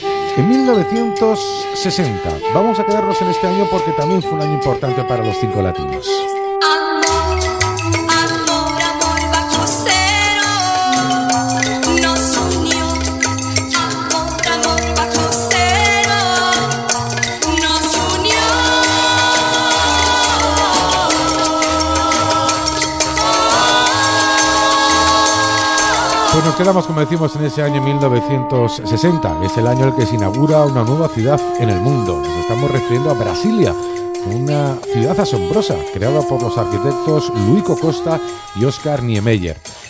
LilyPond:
\new Staff \with { instrumentName = "saxophone" } { \time 4/4 \tempo 4 = 50 g'2 a'4. g'8 | fis'4 g'4 fis'8 e'8 d'4~ | d'4 c'2. | ais2~ ais8 dis'4.~ |
dis'8 d'4 dis'2~ dis'8~ | dis'2. d'4 | dis'2 f'2~ | f'4 g'4 f'2 | }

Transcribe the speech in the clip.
En 1960, vamos a quedarnos en este año porque también fue un año importante para los cinco latinos. Pues nos quedamos, como decimos, en ese año 1960. Es el año en el que se inaugura una nueva ciudad en el mundo. Nos estamos refiriendo a Brasilia, una ciudad asombrosa creada por los arquitectos Luico Costa y Oscar Niemeyer.